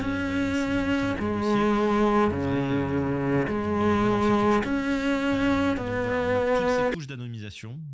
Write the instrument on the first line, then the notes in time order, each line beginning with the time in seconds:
cello
0.00 C#4
1.19 G#3
2.31 C#3
3.47 G#3
4.64 C#4
5.76 B3